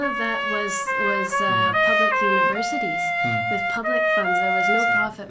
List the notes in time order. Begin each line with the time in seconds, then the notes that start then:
0.01 C#5
0.86 C5
1.30 C#5
1.73 D#5
2.11 C5
2.54 F5
3.83 D#5
4.23 F5